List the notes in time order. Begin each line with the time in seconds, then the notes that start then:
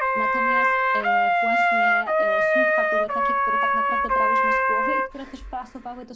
0.00 C5
1.03 F5
2.06 D#5
3.08 C#5
4.09 C5